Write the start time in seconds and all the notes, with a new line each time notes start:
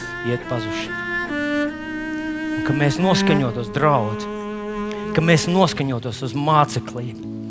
0.00 F4
0.43 E4
0.87 F4
1.28 D4
1.68 D#4
3.00 G3
3.41 G#3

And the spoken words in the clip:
iet pazušanā. Un ka mēs noskaņotos draudz, ka mēs noskaņotos uz māceklību.